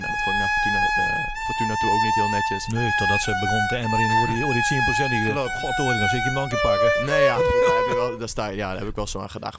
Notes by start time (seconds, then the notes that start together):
0.00 G#5
1.35 A5
2.75 G#5
3.23 F#5
3.83 A5
4.35 G#5
5.44 F#5
6.52 D5
7.08 C#5
7.35 B4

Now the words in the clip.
Nou, dat vond ik naar Fortuna, uh, Fortuna toe ook niet heel netjes. Nee, totdat ze begon te emmeren in hoe die, die 10% die God hoor, dan zit ik hem dan een keer pakken. Nee, ja, goed. daar, heb je wel, daar, sta, ja, daar heb ik wel zo aan gedacht.